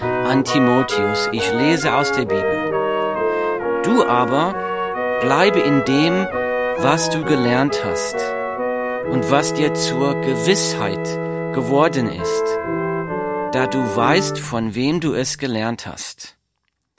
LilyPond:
<<
  \new Staff \with { instrumentName = "trumpet" } { \time 4/4 \tempo 4 = 133 b'4 dis''4 f''4 fis''4 | f''4 dis''4 cis''4 c''4 | ais'2 cis''4 dis''4 | e''4 fis''4 dis''4 gis''4 |
fis''4 e''2 dis''4 | e''1~ | e''2. c''4~ | c''2 b'4 a'4 | }
  \new Staff \with { instrumentName = "horn" } { \time 4/4 fis'4 b'2 ais'4 | gis'4 ais'2 f'4~ | f'2 ais'4 b'4~ | b'4 cis''4 b'2 |
ais'4 b'4 cis''4 b'4~ | b'1~ | b'2. a'4 | g'4 a'4 g'2 | }
  \new Staff \with { instrumentName = "trombone" } { \time 4/4 dis'4 fis'4 gis'4 cis'8 dis'8 | f'8 cis'8 ais4 dis'2 | cis'2 fis'2 | gis'4 cis'4 fis'4 e'8 dis'8 |
cis'4 gis'4 fis'2 | gis'1~ | gis'2. e'4~ | e'4 d'2. | }
  \new Staff \with { instrumentName = "tuba" } { \time 4/4 b,4 b4 gis4 ais8 c'8 | cis'4 g8 dis8 g4 a4 | ais2 fis4 b8 ais8 | gis4 ais4 b4 e4 |
fis4 gis4 ais4 b4 | e1~ | e2. a4 | e4 fis4 g4 d4 | }
>>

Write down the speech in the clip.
an Timotheus, ich lese aus der Bibel. Du aber bleibe in dem, was du gelernt hast und was dir zur Gewissheit geworden ist, da du weißt, von wem du es gelernt hast.